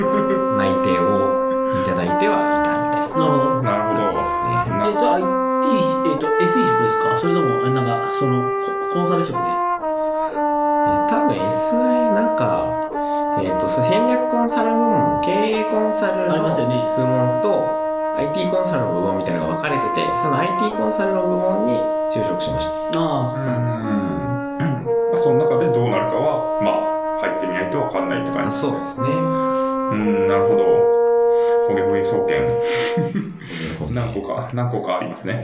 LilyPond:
\new Staff \with { instrumentName = "trombone" } { \time 4/4 \tempo 4 = 58 c'2 d'4 c'8 e'8 | f'8 e'16 d'16 c'4 a'4 g'4~ | g'4 f'8 dis'8 d'4 dis'4~ | dis'8 d'8 dis'4 d'4 dis'4~ |
dis'2. f'4 | dis'2. cis'4 | ais4 dis'2 cis'4 | c'4 ais2. | }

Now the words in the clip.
内定をいただいてはいたみたいな。なるほなるほど。そうですね。え、それ IT、えっ、と、SE 職ですか？それとも、えなんか、その、ココンサル職で？え多分 SI なんか、えっ、と、それ戦略コンサル部門、経営コンサルありのましたよね部門と、IT コンサルの部門みたいなのが分かれてて、その IT コンサルの部門に就職しました。ああ、うん。まあ、その中でどうなるかは、まあ、入ってみないとわかんないって感じあそうですね。うん、なるほど。ほげほげ総研。何個か、何個かありますね。